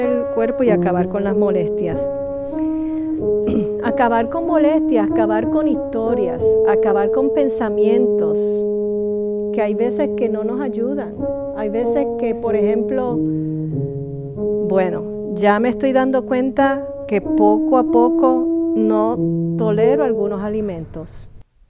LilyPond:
\new Staff \with { instrumentName = "tuba" } { \time 4/4 \tempo 4 = 94 cis'4 f8 fis8 gis4 cis'4 | dis'4 gis4 cis'4 dis'4 | e'8 dis'8 cis'8 b8 a2 | gis1~ |
gis4. cis'4 ais4 gis8~ | gis8 dis4 cis4 gis4.~ | gis2 cis'4 dis'4 | e'2 e4 a4 | }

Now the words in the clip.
el cuerpo y acabar con las molestias. acabar con molestias, acabar con historias, acabar con pensamientos que hay veces que no nos ayudan. Hay veces que, por ejemplo, bueno, ya me estoy dando cuenta que poco a poco no tolero algunos alimentos.